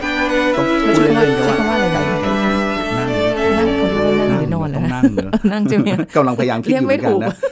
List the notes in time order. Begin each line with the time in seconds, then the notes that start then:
0.00 B3 D4 B4 G5
0.28 F#5
0.52 C#4 E4 E5
0.80 A4
1.10 D4 F#5
1.39 C#4
1.67 B3 B4
1.96 A3
2.20 G3 E5
2.78 A3 A4
3.07 D5
3.34 C#4 E5
3.65 D5
3.89 D3 F#4